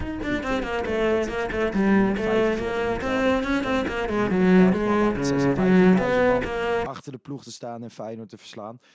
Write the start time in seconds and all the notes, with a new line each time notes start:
0.00 D#4
0.23 D4
0.43 C4
0.63 A#3
0.85 A3
1.28 A#3
1.51 A3
1.73 G3
2.17 A3
2.58 A#3
3.01 C4
3.43 C#4
3.63 C4
3.87 A#3
4.09 G#3
4.30 F#3
4.72 G#3
5.16 C#3
5.56 F#3
5.98 B3
6.44 A#3